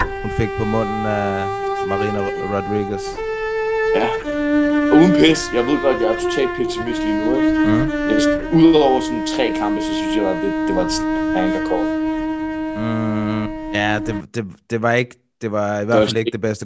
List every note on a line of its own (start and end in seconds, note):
0.00 3.13 G4
3.16 4.21 A4
4.22 5.27 D4
5.29 6.86 F4
6.86 7.87 D#4
7.87 8.40 D4
8.42 14.21 D#4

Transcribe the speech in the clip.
hun fik på munden af Marina Rodriguez. Ja. Uden pis. Jeg ved godt, jeg er totalt pessimist lige nu, ikke? Mm. Jeg, udover sådan tre kampe, så synes jeg, at det, det var et stankerkort. Mm, ja, det, det, det var ikke, det var i hvert fald ikke det bedste